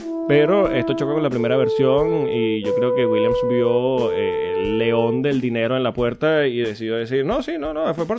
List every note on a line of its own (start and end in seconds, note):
0.00 1.32 E4
1.35 2.62 A4
2.62 3.94 B4
3.94 5.25 A4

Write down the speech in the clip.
Pero esto choca con la primera versión y yo creo que Williams vio eh, el león del dinero en la puerta y decidió decir, no, sí, no, no, fue por